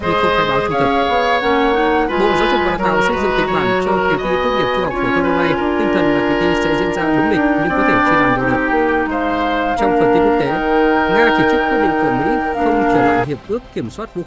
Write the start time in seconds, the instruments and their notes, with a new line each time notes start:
0.00 bassoon G#3, clarinet G#4, oboe C5, flute D#5
0.70 bassoon C#4, oboe C#5, flute F5
1.08 bassoon B3
1.39 bassoon A#3, clarinet C#4, flute F#5
1.73 clarinet D#4
2.07 bassoon G#3, clarinet F4, oboe B4, flute G#5
2.77 bassoon F#3, clarinet F#4, oboe A#4, flute A#5
3.11 bassoon G#3, oboe B4
3.46 bassoon F#3, oboe C#5
3.85 oboe A#4
4.17 bassoon B3, oboe D#5, flute G#5
4.89 bassoon C#4, clarinet F4, oboe C#5
5.23 oboe B4
5.56 bassoon D4, oboe A#4
6.94 clarinet D#4, bassoon D#4, flute G5
7.34 bassoon D4
7.68 bassoon C4, clarinet D4, oboe D5
8.03 bassoon B3
8.36 bassoon C4, clarinet D#4, oboe G4
8.70 bassoon A#3
9.06 bassoon G#3, oboe C5, flute F5
9.76 bassoon A#3, clarinet D4, oboe A#4
10.45 bassoon D#3, clarinet D#4, flute G5
12.54 bassoon A#3, clarinet D4, flute F5
12.92 oboe G#4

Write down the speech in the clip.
nhưng không khai báo trung thực. Bộ Giáo dục và Đào tạo xây dựng kịch bản cho kỳ thi tốt nghiệp trung học phổ thông năm nay, tinh thần là kỳ thi sẽ diễn ra đúng lịch nhưng có thể chia làm nhiều đợt. Trong phần tin quốc tế, Nga chỉ trích quyết định của Mỹ không trở lại hiệp ước kiểm soát vũ